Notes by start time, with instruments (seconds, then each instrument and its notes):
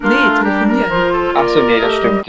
0.00 bassoon A#3, clarinet D4, oboe F4, flute A#4
0.22 bassoon A3
0.43 bassoon G3, oboe G4
0.68 oboe A#4
0.87 bassoon F3, clarinet F4, flute C5
1.12 oboe A4
1.33 bassoon A#3, oboe A#4, flute D5
1.77 bassoon A3, clarinet G4, flute D#5
2.01 bassoon G3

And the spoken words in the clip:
Nee, telefonieren. Ach so, nee, das stimmt.